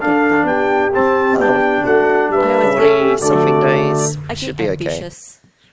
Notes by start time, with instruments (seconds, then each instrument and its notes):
0.00 trombone D4, tuba D4, horn A4, trumpet F5
0.43 tuba B3, horn G4, trumpet G5
0.93 trombone C4, tuba C4, trumpet A5
1.37 tuba B3, trombone D4, trumpet G5
1.84 tuba A3, horn F#4, trumpet F#5
2.28 tuba G3, horn B4, trumpet E5
2.75 tuba A3, trombone C#4, horn A4
2.99 horn G4
3.18 tuba D3, trombone A3, horn F#4, trumpet D5